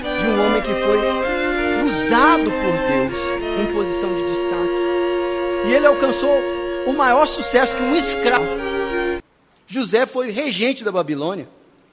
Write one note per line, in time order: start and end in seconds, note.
0.00 0.61 B3
0.00 0.62 D4
0.00 0.62 D5
0.00 0.35 G5
0.35 0.65 F5
0.62 1.24 C4
0.62 1.23 G4
0.62 1.54 C5
0.62 1.22 D#5
1.22 1.86 D4
1.22 1.88 F4
1.22 1.83 F5
1.56 2.48 A#4
1.85 2.46 D#4
1.85 3.07 D#4
1.85 2.46 G5
2.46 3.07 C4
2.46 3.09 C5
2.46 3.08 A5
3.07 3.39 A#3
3.07 7.36 F4
3.07 3.40 C#5
3.07 7.37 A#5
3.39 3.70 A3
3.39 3.71 D#5
3.71 7.68 A#3
3.71 8.44 C#5
7.37 7.98 A#4
7.37 8.57 F5
7.68 7.97 C4
7.97 9.20 C#4
7.97 8.59 G#4
8.44 8.57 C5
8.57 8.90 G4
8.57 9.18 A#4
8.57 9.19 G5
8.90 9.20 F4